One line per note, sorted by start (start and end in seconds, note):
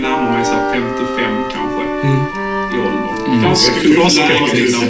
0.00 0.38 D#4
0.00 1.53 G4
0.00 0.78 A#4
0.00 0.78 G5
0.41 0.79 D4
0.78 1.56 C4
0.78 1.55 D#5
0.78 2.30 A5
1.53 2.32 D4
1.53 2.30 F#4
1.53 3.46 D5
2.30 3.09 G3
2.30 2.68 G4
2.30 2.69 A#5
2.68 3.06 F#4
2.68 3.82 A5
3.07 3.82 A3
3.07 3.82 E4
3.46 3.82 C#5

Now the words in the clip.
närmar mig så här 55 kanske i åldern. Ganska Jag kul du lånade ut liksom.